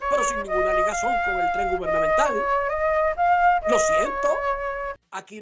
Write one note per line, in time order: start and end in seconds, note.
0.00 0.45 C#5
0.47 0.91 D#5
0.91 1.81 F5
1.83 2.24 D#5
2.24 2.69 C#5
2.69 3.14 D#5
3.16 3.61 F5
3.62 4.04 D#5
4.04 4.94 C#5